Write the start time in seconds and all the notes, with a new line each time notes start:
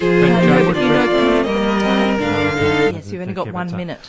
0.00 F3 F4 G#4 C5
0.36 D#4 G4
0.73 A#3 D4 F4 D5
1.10 A3 C4
1.43 G3 A#3 A#4 D#5
1.84 C4
2.18 D3 D4 F5
2.55 D#4 A4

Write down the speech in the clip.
But, Uh, no, but you know, can you look at the time? No, I can't. Yes, I you've only got one minute.